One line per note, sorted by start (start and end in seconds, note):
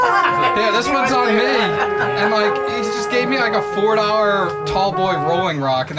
0.02 0.83 F4
0.83 1.09 F#4
1.09 4.88 G#4
4.92 5.47 F#4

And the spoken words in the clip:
yeah, this one's on me. And like he just gave me like a four dollar tall boy rolling rock, and